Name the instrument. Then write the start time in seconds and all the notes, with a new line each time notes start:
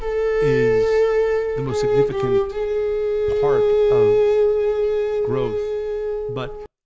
viola
0.00 A4
1.67 G#4
2.11 G4
2.52 G#4